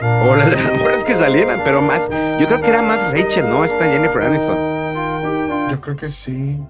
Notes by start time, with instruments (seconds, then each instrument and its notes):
0.00 tuba A#2, trombone D4, horn A#4, trumpet F5
0.31 horn A4
0.52 tuba C4, trombone D#4, horn G4, trumpet D#5
0.80 tuba A#3
1.04 tuba G#3, horn C5, trumpet F5
1.56 tuba A#3, trombone D4, horn A#4
2.08 tuba D#3, trombone D#4, trumpet G5
2.60 tuba A#3, trombone D4, trumpet F5
3.14 tuba G3, trombone D#4, trumpet D#5
3.40 tuba G#3, trumpet F5
3.65 tuba A#3, trombone D4
4.16 tuba D#3, trombone D#4, trumpet G5
4.94 trombone F4
5.22 tuba D#4, trombone G4
5.47 tuba D4, trombone F4